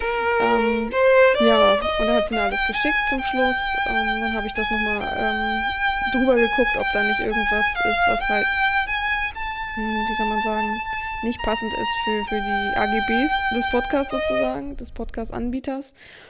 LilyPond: \new Staff \with { instrumentName = "violin" } { \time 4/4 \tempo 4 = 132 ais'2 c''4 d''4 | dis''4 f''8 g''8 gis''4 g''4~ | g''2 gis''4 g''4~ | g''2 gis''4 g''4 |
gis''4 f''4 g''4. gis''8~ | gis''8 a''2.~ a''8~ | a''4 ais''2 g''4~ | g''2. dis''4 | }